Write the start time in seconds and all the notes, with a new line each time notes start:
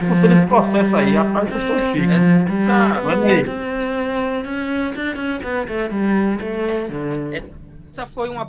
0.00 F3
0.48 G3
1.50 C4
1.96 F3
2.48 G3
2.95 B3
3.46 C4
4.44 C#4
4.95 D4
5.15 C#4
5.43 B3
5.67 A3
5.90 G3
6.40 A3
6.89 D3